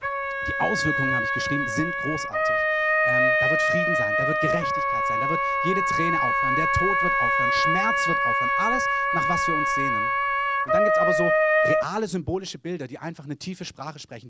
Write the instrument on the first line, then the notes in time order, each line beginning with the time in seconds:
trumpet
0.02 C#5
2.32 D#5
4.60 C#5
10.67 D#5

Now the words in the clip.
Die Auswirkungen, habe ich geschrieben, sind großartig. Ähm, da wird Frieden sein, da wird Gerechtigkeit sein, da wird jede Träne aufhören, der Tod wird aufhören, Schmerz wird aufhören, alles, nach was wir uns sehnen. Und dann gibt es aber so reale symbolische Bilder, die einfach eine tiefe Sprache sprechen.